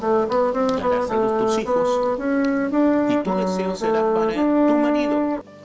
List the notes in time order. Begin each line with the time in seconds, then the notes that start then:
0.00 A3
0.28 B3
0.53 C4
0.80 B3
1.08 A3
1.64 B3
2.17 C#4
2.71 D4
3.24 F#3
3.79 A3
4.33 D4